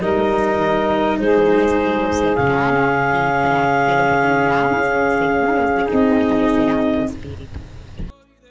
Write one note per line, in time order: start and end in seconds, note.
0.00 1.18 G3
0.00 2.36 D#4
0.00 1.18 A#4
0.00 1.18 D#5
1.18 2.36 G#3
1.18 7.09 G#4
1.18 2.35 C5
2.35 4.71 C#3
2.35 5.86 C#4
2.35 5.88 F5
4.71 5.88 C#4
5.86 7.09 C4
5.86 7.04 D#4
5.92 7.10 D#5